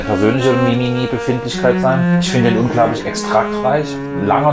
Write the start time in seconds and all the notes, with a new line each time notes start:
0.01 C#4
0.39 C4
0.74 A#3
1.53 F#3
1.88 F3
2.26 F#3
2.62 D#3
3.02 G#3
3.75 C#3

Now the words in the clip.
persönliche Mimimi-Befindlichkeit sein. Ich finde den unglaublich extraktreich, langer